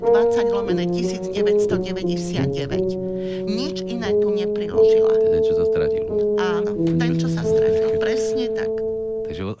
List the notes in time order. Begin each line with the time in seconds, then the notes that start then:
0.02 A#3
0.68 F3
1.01 F#3
1.35 G#3
1.70 F#3
2.02 F3
2.36 C#3
2.70 F#3
4.03 G#3
4.73 A3
6.09 G#3
6.75 E3
7.42 A3